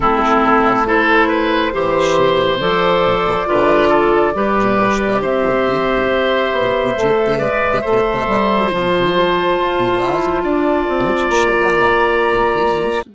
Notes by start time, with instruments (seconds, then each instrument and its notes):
0.00 bassoon A3, clarinet C4, oboe E4, flute A4
0.85 clarinet E4, oboe A4, flute C5
1.28 oboe B4
1.72 bassoon E3, clarinet G4, oboe C5
2.59 bassoon F3, clarinet A4, flute D5
3.46 bassoon D3, clarinet F4, oboe B4
3.88 oboe A4
4.34 bassoon G3, clarinet G4, oboe B4
5.21 bassoon C4, oboe C5, flute E5
6.52 bassoon B3
6.95 bassoon A3, clarinet A4
7.37 bassoon G#3, clarinet B4, oboe D5
7.81 bassoon A3, clarinet A4, oboe C5
8.27 bassoon G3
8.70 bassoon F3, clarinet F4, flute A5
9.58 bassoon F4
10.03 bassoon E4
10.43 bassoon D4, oboe D5
10.88 bassoon C4
11.28 bassoon A#3, flute A#5